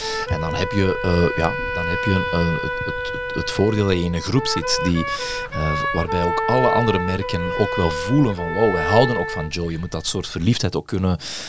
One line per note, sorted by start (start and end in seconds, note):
0.00 0.26 A4
0.26 4.30 B4
4.35 4.61 A4
4.61 4.90 B4
4.93 5.18 C#5
5.18 5.47 B4
5.51 6.07 C#5
6.07 7.20 A4
7.20 8.35 B4
8.36 9.52 A4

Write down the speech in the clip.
En dan heb je, eh, ja, dan heb je een, eh, het, het, het, voordeel dat je in een groep zit, die, eh, waarbij ook alle andere merken ook wel voelen van wow, wij houden ook van Joe. Je moet dat soort verliefdheid ook kunnen